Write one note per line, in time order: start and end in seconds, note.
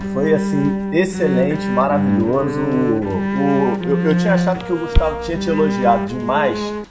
0.00 1.12 G3
1.13 1.51 F#3
1.52 1.87 G3
1.87 2.25 G2
2.26 3.02 D3
3.04 3.79 G3
3.79 4.55 F3
4.56 5.32 A#3
5.33 6.08 G3
6.08 6.84 G#3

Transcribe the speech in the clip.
Foi assim, excelente, maravilhoso. O, o, eu, eu tinha achado que o Gustavo tinha te elogiado demais,